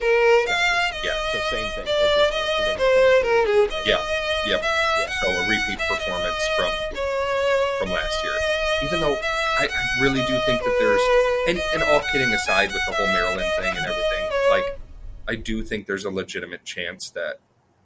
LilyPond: \new Staff \with { instrumentName = "violin" } { \time 4/4 \tempo 4 = 130 ais'4 f''4 dis''2 | d''4 dis''4 c''4 ais'8 gis'8 | dis''2 e''4 fis''4~ | fis''8 e''8 dis''2 cis''4~ |
cis''4 dis''2. | e''4 fis''4 dis''4 b'4~ | b'4 dis''8 e''8 fis''4 gis''8 fis''8 | e''4 dis''8 e''16 fis''16 dis''4 cis''4 | }